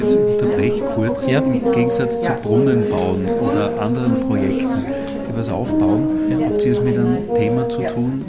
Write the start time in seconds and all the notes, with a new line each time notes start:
0.00 G#3
0.80 C#4
1.20 C4
1.62 A#3
2.43 G#3
3.24 A#3
4.05 C4
4.86 C#4
5.68 D#4
6.47 G#3
7.28 A#3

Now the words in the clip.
jetzt, unterbreche kurz, ja? im Gegensatz zu Brunnenbauen oder anderen Projekten, die was aufbauen, ja. habt ihr es mit einem Thema zu tun